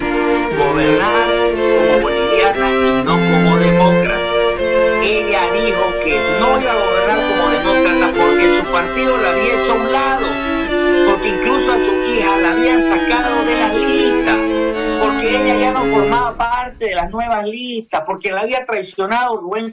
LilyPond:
<<
  \new Staff \with { instrumentName = "violin" } { \time 4/4 \tempo 4 = 118 ais'4. c''8 d''4 c''4 | d''4 e''4 f''4 c''4 | d''4 c''4 d''2 | f''4 d''4 g''2 |
f''4 e''2. | a''1 | gis''8 fis''8 gis''2.~ | gis''4 fis''2 f''4 | }
  \new Staff \with { instrumentName = "violin" } { \time 4/4 f'4 g'8 a'8 ais'4 a'8 c''8 | ais'8 a'8 g'4 a'2 | ais'4 c''4 ais'2 | c''4 ais'4 d''4 c''8 b'8 |
a'8 b'8 c''2. | e''4 d''8 c''8 b'2~ | b'2 dis''4 gis'4 | cis''8 c''8 cis''4 c''4 gis'4 | }
  \new Staff \with { instrumentName = "viola" } { \time 4/4 d'4 dis'4 f'2~ | f'4 c'2 f'4~ | f'1~ | f'2 d'4 e'4 |
f'4 g'2.~ | g'8 e'8 f'4 fis'2 | e'2 dis'4 e'4~ | e'4 dis'8 cis'8 dis'4 cis'4 | }
  \new Staff \with { instrumentName = "cello" } { \time 4/4 ais4 dis4 ais4 a4 | ais4 c'4 f2 | ais4 a4 ais2 | a4 ais4 b4 c'4 |
d'4 c'2. | cis'4 d'4 dis'2 | e'4. dis'8 cis'8 c'8 cis'8 b8 | a2 gis4 cis4 | }
>>